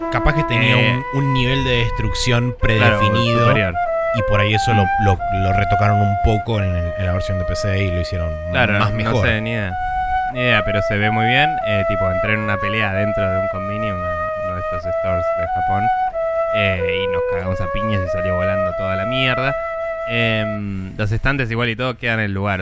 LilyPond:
\new Staff \with { instrumentName = "flute" } { \time 4/4 \tempo 4 = 93 e'4 b'2. | c''4 d''8 e''16 f''16 e''8 c''8 g''4 | f''2 dis''2~ | dis''2. fis''4 |
dis''8 e''8 fis''4 e''4 cis''4 | e''4 dis''2 e''4 | fis''4 e''4 b'4 cis''4 | dis''4 e''2. | }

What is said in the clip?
Capaz que tenía Eh, un, un nivel de destrucción predefinido. Claro, superior. Y por ahí eso Mm. lo, lo- lo retocaron un poco en, el- en la versión de PC y lo hicieron Claro, más no mejor. sé, ni idea. Ni idea, pero se ve muy bien. Eh, tipo, entré en una pelea dentro de un convini, una- uno de estos stores de Japón. eh, y nos cagamos a piñas y salió volando toda la mierda. Em, los estantes igual y todo quedan en el lugar.